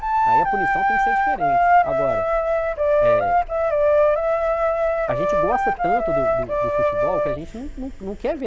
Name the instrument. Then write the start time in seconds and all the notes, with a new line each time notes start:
flute
0.00 A5
0.44 G5
1.38 F5
1.83 E5
2.76 D5
3.20 F5
3.48 E5
3.70 D5
4.15 E5
5.07 D5
5.52 G5
5.78 F5
5.99 E5
6.47 D5